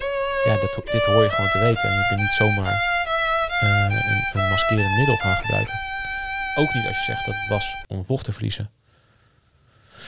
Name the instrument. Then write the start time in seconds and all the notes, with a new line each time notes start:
violin
0.00 C#5
0.87 D5
1.30 E5
1.75 F5
2.17 G5
2.64 F5
3.06 E5
3.49 F5
3.89 G5
4.36 E5
4.77 A5
5.20 F5
5.43 A5
5.67 G5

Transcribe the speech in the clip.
Ja, dat, dit hoor je gewoon te weten. En je kunt niet zomaar eh, een, een maskerend middel gaan gebruiken. Ook niet als je zegt dat het was om vocht te verliezen.